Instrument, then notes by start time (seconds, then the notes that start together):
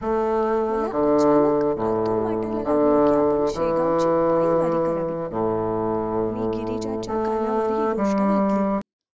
bassoon
0.01 A3
0.91 D3
1.75 A2
2.63 D3
3.53 E3
5.29 A2
7.07 A3
7.96 G3